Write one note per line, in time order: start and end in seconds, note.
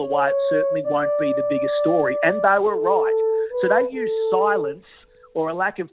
0.00 0.84 C#5
0.84 2.65 D5
2.66 3.50 A4
3.50 3.92 B4
3.93 4.78 A4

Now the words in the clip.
away, it certainly won't be the biggest story. And they were right. So they use silence or a lack of